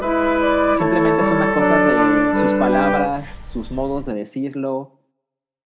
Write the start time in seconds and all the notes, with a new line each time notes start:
0.00 G#3 E4 B4 E5
0.40 D5
0.78 A3 A4 C#5
1.17 G3
1.54 F#3 D4 D5
1.94 D3
2.31 G3 B4
2.70 G4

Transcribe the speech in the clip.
Simplemente es una cosa de sus palabras, sus modos de decirlo.